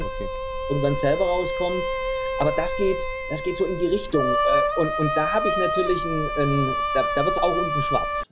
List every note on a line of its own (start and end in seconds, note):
0.00 4.10 C5
4.12 4.70 D5
4.70 5.87 D#5
5.87 8.22 D5